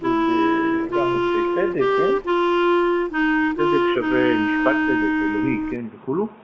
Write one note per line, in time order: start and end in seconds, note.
0.01 0.89 E4
0.89 1.77 F4
1.77 2.21 G4
2.24 3.10 F4
3.10 3.54 D#4
3.55 3.98 F4
3.98 5.75 D#4